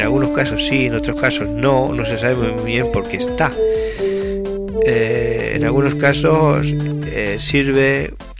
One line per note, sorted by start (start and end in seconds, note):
0.00 1.97 D4
1.98 2.37 C#4
2.39 2.78 B3
2.78 3.17 A#3
3.17 3.55 B3
3.55 3.94 A3
3.98 4.73 G3
4.73 5.52 A3
5.52 7.10 D3